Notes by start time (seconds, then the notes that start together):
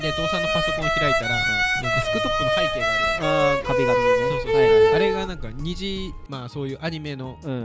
0.00 D#5
0.82 E5
1.22 F#5
1.83 E5
2.03 D#5
2.80 E5
3.21 C#5
3.64 B4
4.46 A4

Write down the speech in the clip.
で父さんのパソコン開いたら、うん。あのデスクトップの背景があるやん。あー壁紙ね。そうそうそう、はいはいはい、あれがなんか二次まあそういうアニメのキうん。